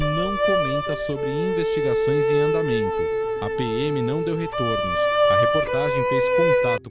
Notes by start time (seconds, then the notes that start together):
0.00 D5
1.13 A4
4.52 D5
5.67 B4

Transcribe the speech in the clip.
não comenta sobre investigações em andamento. A PM não deu retornos. A reportagem fez contato